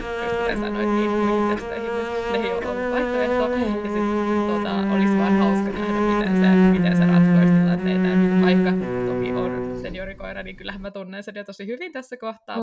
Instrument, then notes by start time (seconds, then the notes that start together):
cello
0.00 A#3
0.54 G#3
1.58 A#3
2.64 B3
3.66 G#3
4.66 G3
5.76 G#3
6.24 F#3
6.77 F3
7.78 F#3
8.81 B2